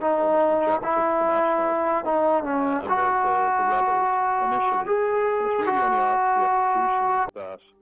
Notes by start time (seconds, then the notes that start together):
0.00 D#4
0.83 E4
2.04 D#4
2.43 C#4
2.88 F#4
4.86 G#4
5.66 F#4